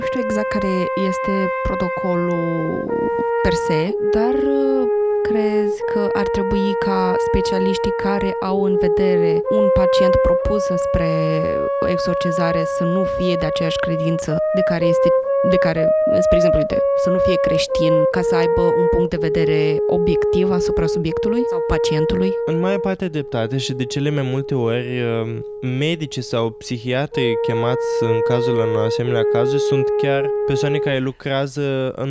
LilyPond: \new Staff \with { instrumentName = "horn" } { \time 4/4 \tempo 4 = 62 c''2. ais'4 | gis'2 ais'2~ | ais'8. gis'4 c''4 cis''4~ cis''16~ | cis''2~ cis''8. dis''8 c''8 cis''16~ |
cis''16 dis''4 cis''4 c''8 ais'4 gis'16~ | gis'4.~ gis'16 ais'2 gis'16~ | gis'1 | ais'2 gis'2 | }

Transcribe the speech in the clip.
știu exact care este protocolul per se, dar uh, crezi că ar trebui ca specialiștii care au în vedere un pacient propus spre exorcizare să nu fie de aceeași credință de care este de care, spre exemplu, uite, să nu fie creștin ca să aibă un punct de vedere obiectiv asupra subiectului sau pacientului? În mai parte dreptate și de cele mai multe ori um, medici sau psihiatri chemați în cazul unor asemenea cazuri sunt chiar persoane care lucrează în